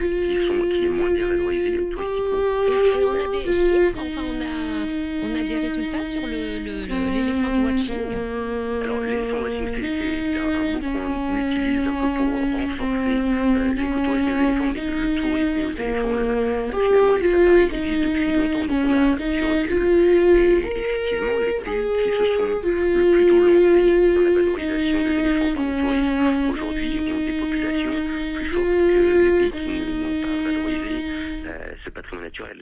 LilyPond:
\new Staff \with { instrumentName = "viola" } { \time 4/4 \tempo 4 = 61 f'2 g'4. f'8 | dis'2. c'4 | ais2 dis'4 cis'4~ | cis'4 c'4 cis'4 dis'4 |
ais4 g'8 f'8 dis'4 cis'8 dis'8 | f'4 ais'4 gis'4 f'4~ | f'4 dis'4 cis'4 dis'4~ | dis'4 f'4 dis'2 | }